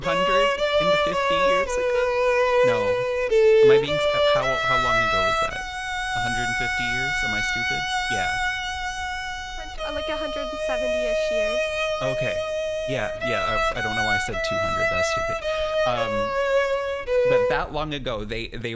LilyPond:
\new Staff \with { instrumentName = "violin" } { \time 4/4 \tempo 4 = 109 cis''4 d''4 cis''4 b'4~ | b'2 a'4 d''4 | e''2 fis''2~ | fis''1~ |
fis''4.~ fis''16 dis''2~ dis''16~ | dis''1 | e''4 fis''4 e''2 | dis''4 cis''2 b'4 | }